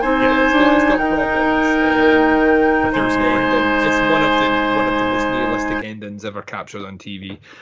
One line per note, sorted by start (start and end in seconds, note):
0.00 0.51 C4
0.00 5.82 D#4
0.00 0.97 C5
0.00 0.97 G#5
0.51 0.97 D4
0.97 1.94 D#4
0.97 2.92 A#4
0.97 2.91 G5
1.97 2.93 D#3
2.92 5.82 G#3
2.92 5.82 C5
2.92 5.82 G#5